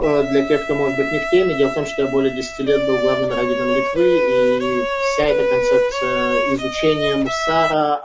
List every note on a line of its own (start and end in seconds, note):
0.02 2.66 E5
2.66 3.30 D5
3.30 3.95 C#5
3.95 4.60 B4
4.60 5.26 C#5
5.27 5.91 B4
5.91 6.57 C#5
6.58 7.24 D#5
7.26 7.74 E5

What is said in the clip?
Э, для тех, кто, может быть, не в теме, дело в том, что я более 10 лет был главным раввином Литвы, и вся эта концепция изучения Мусара,